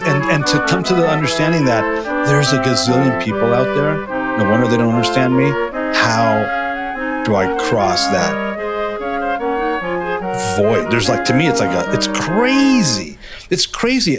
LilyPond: <<
  \new Staff \with { instrumentName = "flute" } { \time 4/4 \tempo 4 = 147 cis''4 d''4 e''2 | c''4 d''4 e''4 f''8 e''8 | d''2 c''2 | f''4 cis''4 dis''4 f''4~ |
f''8 fis''8 gis''4 fis''4 f''4 | dis''2 f''4 fis''4 | gis''4 fis''4 dis''4 f''4~ | f''4 dis''8 cis''8 c''2 | }
  \new Staff \with { instrumentName = "oboe" } { \time 4/4 a'8 gis'8 fis'4 b'8 a'8 gis'4 | a'4 g'2 a'4 | b'2 g'2 | c''4 ais'4 gis'2~ |
gis'2 ais'8 c''8 cis''4~ | cis''4 c''4 cis''8 c''8 cis''4~ | cis''8 c''8 ais'4 c''8 ais'8 gis'4 | ais'2 gis'2 | }
  \new Staff \with { instrumentName = "clarinet" } { \time 4/4 fis'8 e'8 d'8 cis'8 b4 e'4~ | e'4 d'4 c'2 | g'2 dis'2 | f'2 dis'4 cis'4~ |
cis'4 dis'4 cis'8 dis'8 f'8 cis'8 | ais'4 gis'2 cis'8 dis'8 | f'8 gis'8 ais'4 gis'8 fis'8 f'8 dis'8 | cis'4 dis'2. | }
  \new Staff \with { instrumentName = "bassoon" } { \time 4/4 fis4 b8 a8 gis8 fis8 e4 | a4 b4 c'4 f4 | g2 c4 c'8 ais8 | a4 ais4 c'4 cis'4~ |
cis'4 c'4 ais4 gis4 | g4 gis4 cis'4 ais4 | f4 fis4 gis4 cis'8 c'8 | ais8 gis8 g4 gis2 | }
>>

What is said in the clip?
and and to come to the understanding that there's a gazillion people out there. No wonder they don't understand me. How do I cross that void? There's like to me, it's like a it's crazy. It's crazy.